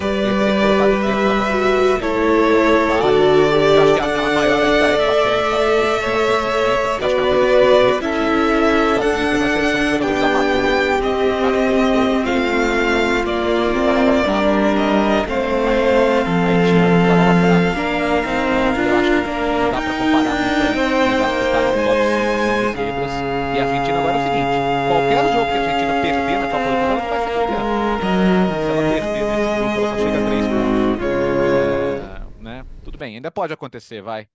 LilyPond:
<<
  \new Staff \with { instrumentName = "violin" } { \time 4/4 \tempo 4 = 60 d''4 e''4 cis''4 d''4 | fis''4 e''2 d''4 | e''4 fis''4 g''4 dis''4~ | dis''16 f''4 d''4. dis''8 f''8.~ |
f''2.~ f''8. g''16~ | g''4.~ g''16 gis''4 f''4~ f''16~ | f''1 | dis''2. cis''4 | }
  \new Staff \with { instrumentName = "violin" } { \time 4/4 b'2 a'2 | d''2 cis''4 b'4 | a'2 g'2~ | g'16 f'2 ais'4 c''8.~ |
c''16 a'4. ais'2~ ais'16~ | ais'8. c''2 gis'4~ gis'16~ | gis'2. ais'4~ | ais'4 gis'4. fis'8 f'4 | }
  \new Staff \with { instrumentName = "viola" } { \time 4/4 g'4. fis'8 e'4 fis'8 g'8 | a'2. fis'4 | e'4 d'2 c'4~ | c'4~ c'16 ais8 c'8 d'4 c'8.~ |
c'4.~ c'16 d'8 dis'8 f'8 d'8 dis'16~ | dis'2~ dis'8. cis'4~ cis'16~ | cis'1~ | cis'2 c'4 gis4 | }
  \new Staff \with { instrumentName = "cello" } { \time 4/4 g2 a4 d4 | d'4 a2 b4 | cis'4 d'4 b4 c'4~ | c'16 a4 ais4 g4 a8.~ |
a16 f4. ais8 c'8 d'8 ais8 dis'16~ | dis'16 d'8 c'8 ais8 gis4 cis4~ cis16~ | cis4. cis'4 c'8 ais8 gis8 | fis8 dis8 gis4 gis,4 cis4 | }
>>